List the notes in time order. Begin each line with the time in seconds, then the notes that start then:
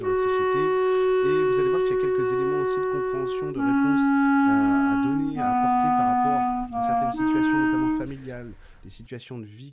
0.00 F#4
3.54 C#4
5.32 B3
6.69 A#3
7.14 D#4